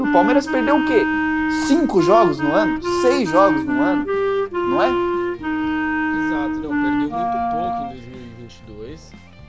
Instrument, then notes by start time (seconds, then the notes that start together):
clarinet
0.00 D4
0.43 D#4
1.95 F4
2.35 D#4
2.81 F4
3.22 D#4
3.64 D4
4.05 G4
4.51 F4
5.40 D#4
6.66 D4
7.08 A#3